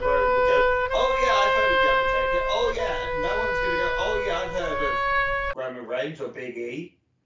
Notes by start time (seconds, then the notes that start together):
0.00 B4
0.89 C5
2.77 B4
4.62 C#5